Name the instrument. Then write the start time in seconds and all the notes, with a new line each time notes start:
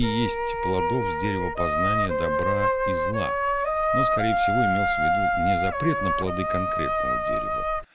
flute
0.01 A#4
1.55 D#5
2.08 C5
3.13 C#5
3.65 D#5
4.17 F5
5.71 C#5
6.25 D#5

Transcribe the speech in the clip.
есть плодов с дерева познания добра и зла, но, скорее всего, имелся в виду не запрет на плоды конкретного дерева,